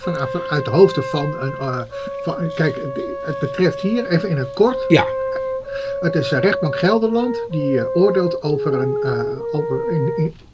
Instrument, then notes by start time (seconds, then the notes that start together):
horn
0.01 C5
1.89 C#5
4.69 C5
5.62 C#5
7.02 A#4
7.50 C5
8.42 G#4
9.36 A#4